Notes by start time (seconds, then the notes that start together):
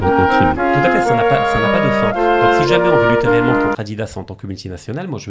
0.00 A#3 C#4 A#4 G5
0.26 C4 D#4
0.55 C#4 F4 G#4 F5
0.81 C4
1.03 A#3 A#4 C#5
1.34 G#3
1.60 G3 D#5
2.11 A3 F4 C5 F5
2.66 A#3 A#4 D5
3.21 D4 F4 A#4
3.49 G#3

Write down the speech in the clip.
au crible. Tout à fait, ça n'a pas, ça pas de fin. Donc si jamais on veut lutter réellement contre Adidas en tant que multinationale, moi je